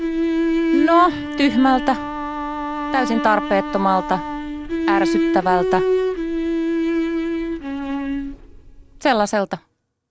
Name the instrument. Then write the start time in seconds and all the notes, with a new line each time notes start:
viola
0.00 E4
1.07 D4
4.69 E4
5.42 F#4
6.15 E4
7.60 C#4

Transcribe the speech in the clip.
No, tyhmältä, täysin tarpeettomalta, ärsyttävältä, sellaiselta.